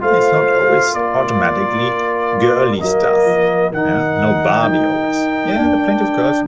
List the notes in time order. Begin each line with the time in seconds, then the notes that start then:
0.00 A3 F4 C5 F5
0.90 A#3 A#4 D5
2.79 F#3 A#3 D#5
3.24 F3
3.72 D#3 D#4 F#5
4.62 D#4 G5
5.54 D4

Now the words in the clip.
It's not always automatically girly stuff. Yeah, no Barbie always. Yeah, there are plenty of girls who